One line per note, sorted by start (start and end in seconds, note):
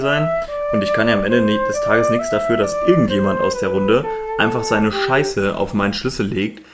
0.00 0.46 E5
0.47 1.27 D5
1.28 1.73 C5
1.73 2.18 D5
2.18 2.61 E5
2.61 3.07 D5
3.08 3.53 C5
3.53 3.99 B4
4.02 4.90 A4
4.90 5.36 G4